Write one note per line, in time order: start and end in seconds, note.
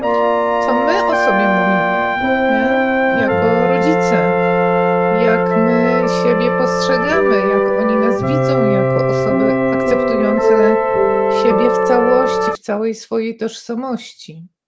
0.00 2.19 A#3
0.00 2.19 F4
0.00 2.18 D5
0.00 1.11 A#5
1.11 3.28 G5
2.19 3.30 C4
2.19 3.26 E4
2.19 7.11 C5
3.26 7.09 F3
3.26 7.08 A4
3.26 5.47 F5
5.50 6.02 E5
6.02 8.20 D5
7.09 8.18 G3
7.09 10.36 G4
7.09 8.20 B4
8.20 9.28 C3
8.20 12.55 C5
8.20 11.48 E5
9.28 9.82 C4
9.85 10.38 B3
10.36 10.93 A3
10.36 12.54 A4
10.94 11.48 G3
11.48 12.55 F#3
11.48 12.55 D5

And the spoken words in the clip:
co my o sobie mówimy, nie? jako mhm. rodzice, jak my siebie postrzegamy, jak oni nas widzą jako osoby akceptujące siebie w całości, w całej swojej tożsamości.